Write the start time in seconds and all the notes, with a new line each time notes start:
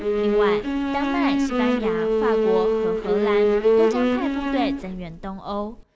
0.00 G#3
0.63 C#4
1.49 B3
1.81 A3
3.04 G#3
3.61 A3
3.91 B3
4.19 C#4